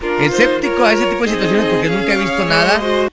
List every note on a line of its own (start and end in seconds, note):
0.00 1.23 A#3
0.00 0.32 D4
0.00 0.62 F4
0.00 0.30 A#4
0.30 0.59 D#4
0.30 0.61 C5
0.59 1.21 F4
0.59 1.23 A#4
0.59 1.23 C#5
1.23 1.86 C4
1.23 1.86 D#4
1.23 2.15 G#4
1.23 1.85 D#5
1.86 2.47 C#4
1.86 2.17 C#4
1.86 2.47 F5
2.15 2.80 G#4
2.15 2.77 C#5
2.47 3.08 G#3
2.47 3.08 D#5
2.80 3.08 F#4
2.80 3.08 C5